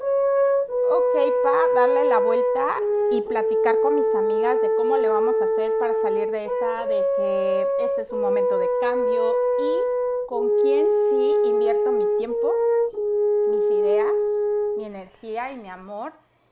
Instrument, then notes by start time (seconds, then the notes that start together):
horn
0.00 C#5
0.68 B4
2.75 G#4
3.26 A4
6.44 B4
6.77 C#5
8.09 B4
10.31 G#4
12.27 A#4
12.93 G#4